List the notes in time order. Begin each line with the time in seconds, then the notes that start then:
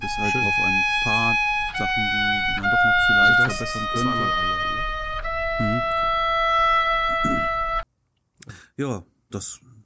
0.01 G#5
1.73 F#5
2.62 F5
3.48 D#5
5.23 E5